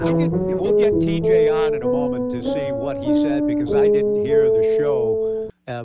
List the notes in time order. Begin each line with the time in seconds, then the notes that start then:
0.00 E3
0.31 F#3
0.63 G#3
0.92 E3
1.21 A3
1.81 B3
2.44 C#4
3.04 D4
3.68 G#3
4.27 A3